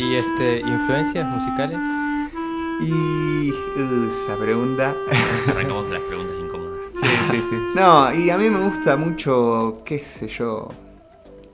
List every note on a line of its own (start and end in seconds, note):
0.00 0.58 E4
0.59 1.13 D4
1.13 1.70 C4
1.70 2.28 D4
2.32 2.87 E4
2.87 3.45 F4
3.45 6.91 G4
6.92 8.06 F4
8.06 9.22 D#4